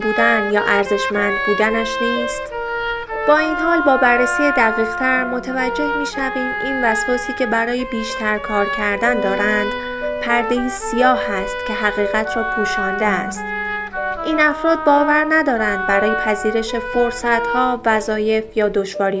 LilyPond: \new Staff \with { instrumentName = "oboe" } { \time 4/4 \tempo 4 = 108 gis'4 ais'8 c''8 cis''4 c''4~ | c''8 ais'4 a'8 f'2~ | f'2 ais'4 gis'4~ | gis'2 c''4 cis''4 |
b'2~ b'8 a'8 g'8 a'8 | b'2 fis'2 | gis'4 fis'8 e'8 dis'2 | fis'2 b'4 ais'4 | }